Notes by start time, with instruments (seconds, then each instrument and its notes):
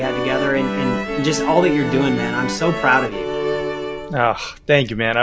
0.00 cello B3, viola D4, violin F#4 D5
0.28 cello A3
0.53 cello G3, violin B4 E5
1.04 cello A3, viola C#4, violin A4
1.56 cello D3, viola D4, violin F#5
1.81 cello E3
2.07 cello F#3
2.33 cello G3, violin B4
2.58 cello A3, viola A4, violin C#5 E5
2.86 viola G4
3.09 cello D3, viola F#4, violin A4 D5